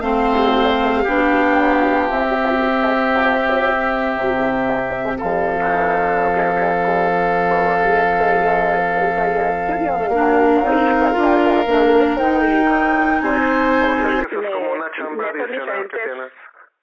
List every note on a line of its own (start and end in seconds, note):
0.00 1.04 A3
0.00 1.06 C4
0.00 1.03 C5
0.00 2.07 F5
1.03 2.10 B3
1.03 2.09 D4
1.03 5.17 G4
2.08 10.10 C4
2.08 4.16 C4
2.08 5.19 E5
4.16 5.19 C3
5.18 10.08 F3
5.18 10.09 A4
5.18 12.17 F5
10.08 10.60 A#3
10.08 10.63 D4
10.08 13.21 A#4
10.63 11.16 C4
10.63 11.12 D#4
11.12 11.66 D4
11.12 11.63 F4
11.66 12.17 A#3
11.66 12.19 D4
12.17 13.21 D#4
12.17 14.24 D#4
12.17 13.19 G5
13.19 14.24 C4
13.19 14.24 C5
13.19 14.22 G#5